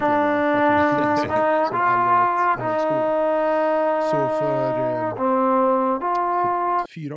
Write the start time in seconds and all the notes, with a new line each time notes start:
0.00 D4
1.28 D#4
1.72 F4
2.59 D#4
5.17 C4
6.00 F4